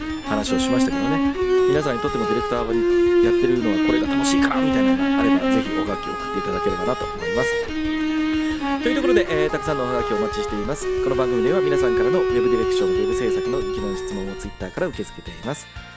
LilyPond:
\new Staff \with { instrumentName = "viola" } { \time 4/4 \tempo 4 = 133 dis'8 cis'8 c'4 cis'4 fis'4 | gis'2 f'2 | dis'4 cis'4 c'4 cis'4 | c'8 dis'8 gis'2. |
ais'4 dis'2 cis'8 dis'8 | f'8 fis'8 gis'2. | fis'1~ | fis'1 | }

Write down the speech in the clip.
話をしましたけどね。皆さんにとってもディレクターにやってるのはこれが楽しいかみたいなのがあればぜひおはがき送っていただければなと思います。というところで、えー、たくさんのおはがきをお待ちしています。この番組では皆さんからのウェブディレクションウェブ制作の疑問質問をツイッターから受け付けています。